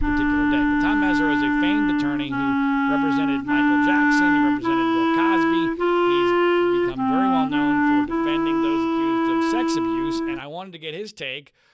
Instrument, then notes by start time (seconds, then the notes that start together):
clarinet
0.01 D4
2.28 C#4
3.45 D4
4.60 E4
5.76 F4
6.93 C4
7.48 D4
8.07 E4